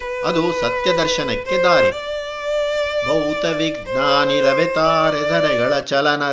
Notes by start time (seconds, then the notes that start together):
0.00 B4
1.45 C5
1.91 D5
3.85 C5
4.83 D5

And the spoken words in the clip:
ಅದು ಸತ್ಯದರ್ಶನಕ್ಕೆ ದಾರಿ. ಭೌತ ವಿಜ್ಞಾನಿ ರವೆತಾರೆದರೆಗಳ ಚಲನ,